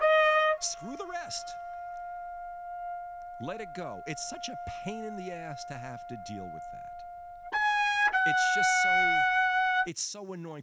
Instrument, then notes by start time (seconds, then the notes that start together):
trumpet
0.00 D#5
0.56 F5
7.52 G#5
8.12 F#5